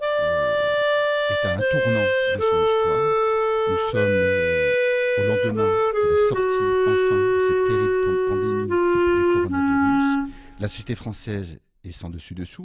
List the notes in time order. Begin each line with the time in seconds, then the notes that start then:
0.00 D5
1.58 C5
2.38 A4
3.93 B4
5.54 A4
5.92 G#4
6.32 F#4
8.68 F4
9.48 C#4